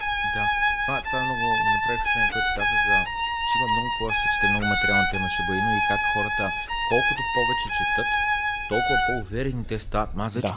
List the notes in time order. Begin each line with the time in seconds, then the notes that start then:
0.00 G#5
1.04 A5
2.05 G#5
2.32 F#5
2.59 G#5
3.05 A#5
4.08 G#5
4.61 F#5
5.13 G#5
6.68 A#5
6.91 G#5
7.16 A#5
7.69 G#5
8.70 F#5